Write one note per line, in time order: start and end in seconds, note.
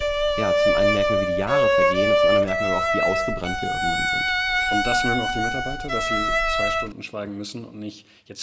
0.00 1.46 D5
1.47 1.94 C#5
1.94 2.44 D5
2.47 3.42 E5
3.42 5.88 F#5
5.88 6.87 E5